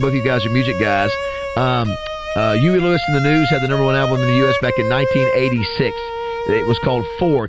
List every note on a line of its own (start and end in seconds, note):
0.00 1.84 C#5
1.85 2.77 D#5
2.79 3.69 F5
3.69 4.15 D#5
4.15 4.62 C#5
4.63 5.55 C5
5.56 7.39 A#4